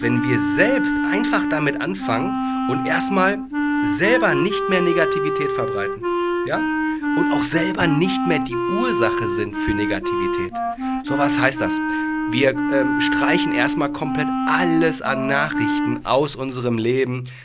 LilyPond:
\new Staff \with { instrumentName = "clarinet" } { \time 4/4 \tempo 4 = 120 d'1 | c'2. d'4 | e'8 f'8 g'2. | f'4 dis'4 d'4 dis'8 cis'8 |
c'4 f'2 dis'4 | f'4 ais8 c'8 d'4 dis'4~ | dis'4 d'2. | c'2 a4 d'4 | }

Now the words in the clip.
wenn wir selbst einfach damit anfangen und erstmal selber nicht mehr Negativität verbreiten? Ja? Und auch selber nicht mehr die Ursache sind für Negativität. So was heißt das? Wir ähm, streichen erstmal komplett alles an Nachrichten aus unserem Leben,